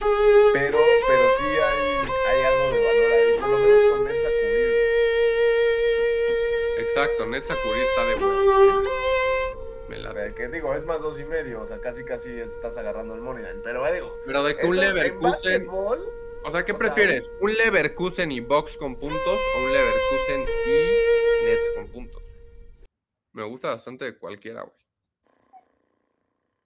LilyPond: \new Staff \with { instrumentName = "viola" } { \time 4/4 \tempo 4 = 88 gis'4 ais'8 c''8 cis''4 c''4 | ais'4 gis'4 ais'2~ | ais'2. c''4 | g'4 c''4 ais'2~ |
ais'1~ | ais'1~ | ais'1 | c''2 ais'2 | }